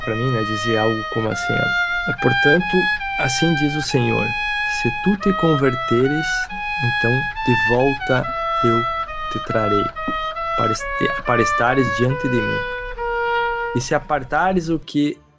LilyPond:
\new Staff \with { instrumentName = "oboe" } { \time 4/4 \tempo 4 = 139 dis''2. f''4~ | f''4 g''4 gis''4 g''4~ | g''4 gis''2. | dis''4 e''4 fis''4 gis''4~ |
gis''4 a''4 gis''8 fis''8 e''4~ | e''4 dis''4 e''4 dis''4 | e''4 cis''4 d''4 cis''4 | b'2 ais'2 | }